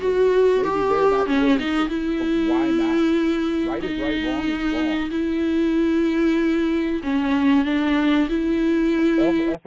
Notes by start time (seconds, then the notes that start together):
0.00 F#4
0.64 G4
1.26 C#4
1.58 D#4
1.88 E4
3.82 D#4
5.10 E4
7.03 C#4
7.64 D4
8.29 E4